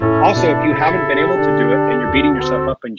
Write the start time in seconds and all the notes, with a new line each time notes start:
0.00 A2 C#4 E4 A4
0.34 B2 D4
0.69 C#3 E4
0.86 F#4
1.03 G4
1.35 D3 D4
2.05 D2 F#4
2.39 C4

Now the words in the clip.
also, if you haven't been able to do it and you're beating yourself up and